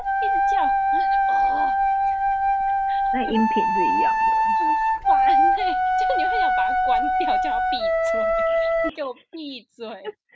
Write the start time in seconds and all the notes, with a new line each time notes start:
0.00 G5
3.32 A5
5.04 G5
5.57 F#5
7.79 E5